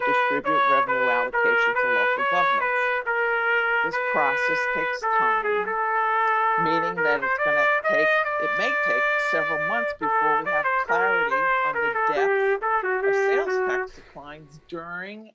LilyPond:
\new Staff \with { instrumentName = "trumpet" } { \time 4/4 \tempo 4 = 138 b'4 cis''4 b'4 ais'4 | b'4 cis''4 b'4 ais'4~ | ais'4 b'2~ b'8 a'8~ | a'8 gis'8 a'2. |
ais'8 c''8 d''4 dis''4 d''4~ | d''2. a'4 | d''8 c''8 ais'4 c''4 ais'8 a'8 | g'4 a'8 fis'8 g'4 fis'4 | }